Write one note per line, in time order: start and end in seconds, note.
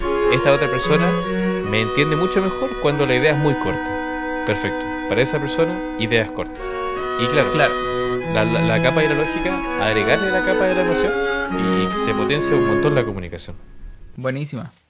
0.00 0.22 C#4
0.00 0.59 F4
0.00 0.39 G#4
0.00 1.63 C#5
0.23 0.40 C4
0.39 0.81 A#3
0.39 0.80 A#4
0.60 0.80 F#4
0.80 1.23 F3
0.80 1.21 G#4
0.80 1.23 B4
1.23 1.64 F#3
1.23 2.86 F#4
1.23 1.64 A#4
1.63 6.55 B3
1.63 6.59 B4
1.63 2.87 D#5
2.86 6.56 D#4
2.86 6.95 F#5
6.55 6.96 A#3
6.55 8.21 F#4
6.55 7.00 C#5
6.95 9.46 B4
6.95 8.18 D#5
7.02 7.81 B3
7.81 8.23 B2
8.20 9.03 E3
8.20 10.25 E4
8.20 9.84 G#5
9.03 9.23 E4
9.24 9.43 D#4
9.43 9.63 C#4
9.43 10.26 C#5
9.65 9.86 B3
9.87 10.28 A3
9.87 10.69 F#5
10.25 10.69 B3
10.25 11.07 D#4
10.25 10.46 B4
10.47 10.66 A4
10.66 11.10 C4
10.66 11.48 G#4
10.66 10.90 G#5
10.91 11.06 F#5
11.06 11.89 C#4
11.06 11.49 C#4
11.06 11.47 F5
11.49 11.90 F#3
11.49 11.90 A#4
11.49 12.30 D#5
11.90 12.33 G#3
11.90 12.32 C4
11.90 12.10 G#4
12.13 12.33 F#4
12.30 13.16 C#3
12.30 13.14 G#3
12.30 13.16 F4
12.30 13.12 C#5